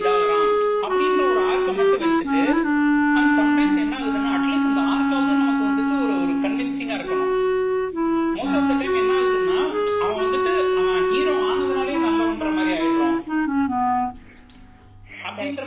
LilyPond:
\new Staff \with { instrumentName = "clarinet" } { \time 4/4 \tempo 4 = 136 gis'2 fis'2 | g'8 e'8 cis'8 d'16 e'16 d'2~ | d'4 cis'2.~ | cis'1 |
fis'2 e'4 cis'4 | fis'2 gis'4 fis'4~ | fis'2. e'4 | dis'4 e'4 dis'8 cis'8 b4 | }